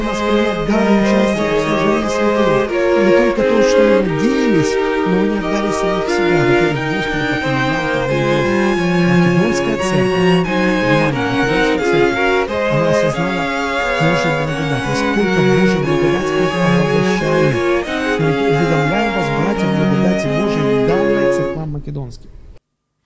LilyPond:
<<
  \new Staff \with { instrumentName = "violin" } { \time 4/4 \tempo 4 = 89 dis''1 | cis''4 c''4 ais'2 | dis''4 f''4 g''2 | gis''2~ gis''8 ais''4 gis''8~ |
gis''8 fis''4 f''4 dis''4 f''8~ | f''4. fis''2 gis''8~ | gis''2~ gis''8 fis''8 f''4~ | f''4 dis''2 cis''4 | }
  \new Staff \with { instrumentName = "violin" } { \time 4/4 c''4 ais'8 c''8 cis''4 c''4 | ais'4 gis'4 g'2 | ais'2. c''4~ | c''4 cis''2~ cis''8 c''8~ |
c''8 ais'4 gis'8 ais'8 c''4 cis''8~ | cis''2 b'8 ais'4 cis''8~ | cis''4. c''8 cis''8 dis''16 gis'4~ gis'16 | ais'2 gis'2 | }
  \new Staff \with { instrumentName = "viola" } { \time 4/4 gis'4 ais'4 gis'8 g'8 gis'8 g'8 | f'4 dis'2. | g'4 f'4 dis'2 | f'2~ f'8 fis'4 dis'8~ |
dis'8 cis'8 dis'8 f'8 fis'8 gis'4.~ | gis'4. cis'4 fis'4 f'8 | fis'8 gis'4 fis'8 f'8 dis'8 cis'4~ | cis'2 c'4 f'4 | }
  \new Staff \with { instrumentName = "cello" } { \time 4/4 gis4 g4 dis4 gis4 | ais4 c'8 cis'8 dis'2~ | dis'4 d'4 dis'8 d'8 c'8 ais8 | gis8 g8 f4 cis8 fis8 f8 fis8 |
gis8 ais8 c'8 cis'4 gis4 cis'8~ | cis'8 b4 ais8 gis8 fis4 cis8 | dis8 f8 fis8 gis8 ais8 c'8 cis'8 c'8 | ais8 gis8 fis4 gis4 cis4 | }
>>